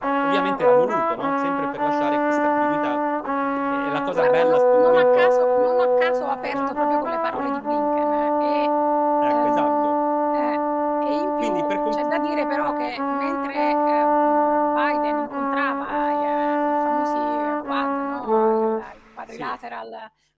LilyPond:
\new Staff \with { instrumentName = "trombone" } { \time 4/4 \tempo 4 = 102 cis'4 b8 e'8 cis'4 d'4~ | d'4. cis'4. b4~ | b2. cis'8 d'8 | e'8 cis'8 d'2.~ |
d'1~ | d'2 cis'4 d'4~ | d'2 cis'4 d'4~ | d'2 cis'4 a4 | }